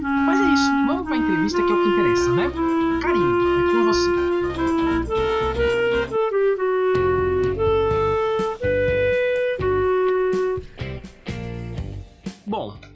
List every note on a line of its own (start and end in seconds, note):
0.00 1.01 C#4
1.02 1.50 D#4
1.50 2.51 F4
2.53 3.03 E4
3.03 4.54 F4
4.54 5.04 E4
5.06 5.55 A4
5.55 6.05 A#4
6.10 6.31 A4
6.31 6.56 G4
6.56 7.55 F#4
7.55 8.56 A4
8.60 9.58 B4
9.58 10.59 F#4